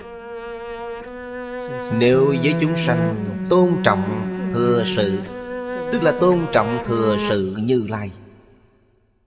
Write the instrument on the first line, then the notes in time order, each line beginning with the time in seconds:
cello
0.00 A#3
1.04 B3
2.11 E3
3.15 F#3
5.26 B3
6.33 A#3
6.84 G#3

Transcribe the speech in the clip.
Nếu với chúng sanh tôn trọng thừa sự, Tức là tôn trọng thừa sự như lai,